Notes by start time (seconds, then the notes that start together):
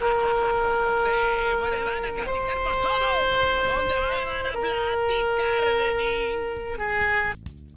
0.00 A#4
2.26 C5
4.53 A#4
6.78 G#4